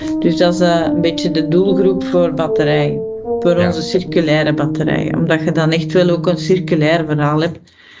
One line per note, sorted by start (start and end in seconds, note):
0.00 0.81 D#4
0.83 1.64 D4
1.65 2.45 C4
2.45 3.24 A3
3.24 4.04 A#3
4.04 7.47 D#3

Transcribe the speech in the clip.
Dus dat is een beetje de doelgroep voor batterijen. Voor Ja. onze circulaire batterijen. Omdat je dan echt wel ook een circulair verhaal hebt.